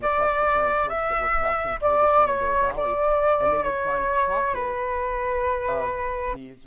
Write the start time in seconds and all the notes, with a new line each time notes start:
0.01 D5
0.88 E5
1.81 D5
2.26 C#5
2.76 D5
3.63 C#5
4.54 B4